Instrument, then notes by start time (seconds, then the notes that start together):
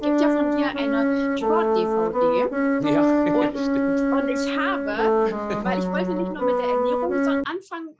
bassoon
0.00 D4
0.73 C#4
1.40 A3
2.12 B3
2.51 C#4
2.82 D4
3.52 C#4
4.96 A3
5.29 G#3
5.63 F#3
6.38 B3
7.08 C#4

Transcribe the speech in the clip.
gibt ja von dir eine Sport-DVD. Ja, und, stimmt. Und ich habe, weil ich wollte nicht nur mit der Ernährung anfangen,